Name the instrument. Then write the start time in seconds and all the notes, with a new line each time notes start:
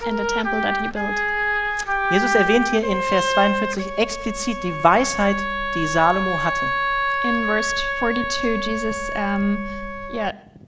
oboe
0.00 A#4
0.43 G4
0.95 G#4
1.86 G4
2.82 C5
3.78 C#5